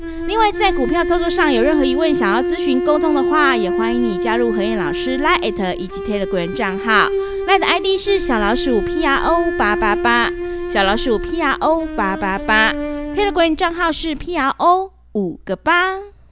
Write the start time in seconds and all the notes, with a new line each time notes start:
0.00 E4
0.53 F4
5.89 G4
8.04 F4
11.77 D#4
12.36 D4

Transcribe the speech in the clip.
另外，在股票操作上有任何疑问，想要咨询沟通的话，也欢迎你加入何燕老师 Line 以及 Telegram 账号。Line 的 ID 是小老鼠 P R O 八八八，小老鼠 P R O 八八八。Telegram 账号是 PRO 五个八。